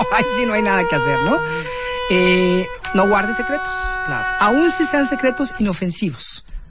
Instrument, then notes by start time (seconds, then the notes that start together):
oboe
0.00 B4
0.54 A#4
1.64 B4
2.82 F#4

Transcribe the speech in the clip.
ahí sí no hay nada que hacer, ¿no? Eh, no guardes secretos. Claro. Aún si sean secretos inofensivos,